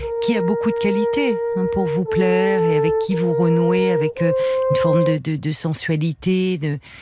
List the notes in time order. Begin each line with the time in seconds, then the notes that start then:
0.00 A#4
2.05 A4
3.10 A#4
4.16 C5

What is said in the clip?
qui a beaucoup de qualités hein, pour vous plaire et avec qui vous renouez avec euh, une forme de, de, de sensualité, de,